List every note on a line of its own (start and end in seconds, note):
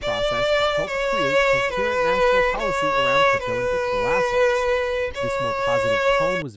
0.02 0.87 D5
0.87 1.70 C#5
1.70 2.56 B4
2.59 3.39 C#5
3.39 5.11 B4
5.14 6.42 C#5